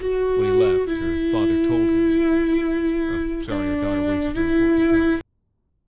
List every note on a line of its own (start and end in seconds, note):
0.00 0.87 F#4
0.87 3.47 E4
3.49 4.34 D4
4.34 5.21 E4